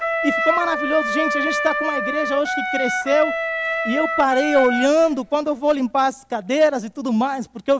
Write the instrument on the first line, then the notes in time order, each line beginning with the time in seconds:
trumpet
0.00 E5
0.59 D5
2.44 F#5
3.05 E5
4.29 F#5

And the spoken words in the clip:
e ficou maravilhoso. Gente, a gente está com uma igreja hoje que cresceu. E eu parei olhando quando eu vou limpar as cadeiras e tudo mais, porque eu